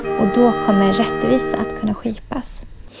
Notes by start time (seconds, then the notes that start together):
0.00 D#3 A#3 G4 D#5